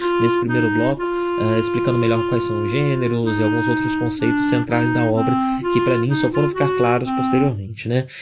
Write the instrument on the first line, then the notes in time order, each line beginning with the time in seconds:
clarinet
0.00 F4
0.46 D#4
0.97 F4
3.23 D#4
4.18 D4
4.67 D#4
5.13 C4
5.61 F4
6.07 D#4
6.31 F4
6.52 F#4
7.02 C4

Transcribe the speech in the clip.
nesse primeiro bloco, uh, explicando melhor quais são os gêneros e alguns outros conceitos centrais da obra que para mim só foram ficar claros posteriormente, né?